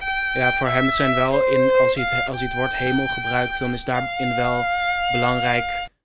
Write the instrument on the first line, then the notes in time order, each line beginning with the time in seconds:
violin
0.00 G5
0.65 E5
1.31 C5
1.96 F5
2.32 G5
3.93 F5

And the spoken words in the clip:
Ja, voor hem zijn wel in, als hij het, als hij het woord hemel gebruikt, dan is daarin wel belangrijk